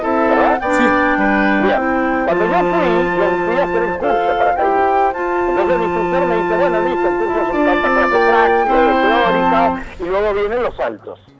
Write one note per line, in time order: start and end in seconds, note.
0.00 0.59 C4
0.00 0.57 E4
0.00 0.58 A4
0.00 0.31 E5
0.31 0.59 F#5
0.59 1.16 B3
0.59 1.77 D4
0.59 1.18 D5
0.59 2.29 G5
1.16 1.72 G3
1.16 1.75 B4
1.72 2.28 C4
1.72 2.27 E4
1.72 7.52 C5
2.27 3.98 F3
2.27 3.97 F4
2.27 3.99 A5
3.98 4.56 F4
3.98 4.55 A4
3.98 4.56 F5
4.56 5.13 E4
4.56 5.13 G4
4.56 5.12 G5
5.13 5.68 F4
5.13 8.67 F4
5.13 8.10 A5
5.68 6.94 F3
6.94 7.22 F4
7.27 7.52 E4
7.52 7.81 D4
7.52 8.65 D5
7.83 8.10 C4
8.10 8.65 A#3
8.10 9.22 G5
8.65 9.22 C4
8.65 9.23 E4
8.65 9.81 C5
9.22 9.81 F3
9.22 9.83 C4
9.22 9.78 A5